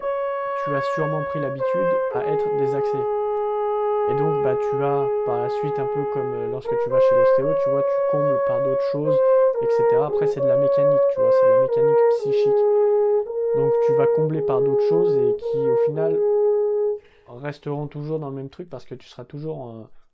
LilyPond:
\new Staff \with { instrumentName = "horn" } { \time 4/4 \tempo 4 = 113 cis''2. c''4 | gis'1~ | gis'1~ | gis'8 ais'8 c''4 cis''2~ |
cis''4 c''4 ais'4 gis'8 cis''8~ | cis''4 c''4 ais'4 gis'4~ | gis'4 ais'2 gis'4~ | gis'4 ais'4 gis'2 | }